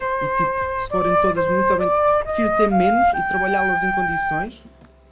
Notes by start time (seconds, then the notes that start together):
0.00 C5
0.90 D5
1.35 C5
1.78 D5
2.24 D#5
2.70 F5
3.13 G5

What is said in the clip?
e tipo, se forem todas muito bem, prefiro ter menos e trabalhá-las em condições